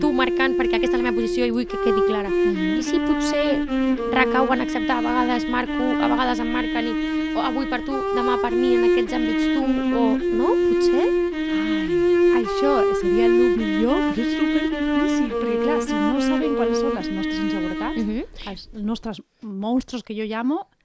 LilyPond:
\new Staff \with { instrumentName = "viola" } { \time 4/4 \tempo 4 = 106 f'2. g'4 | f'8 dis'8 d'4. c'8 ais4 | dis'2 d'4 dis'4~ | dis'2 g'4 f'4 |
dis'4 c'4 f'2 | dis'4 f'4 g'4 f'4 | dis'8 d'8 dis'4 d'4 ais4 | d'8 c'8 ais4 dis'2 | }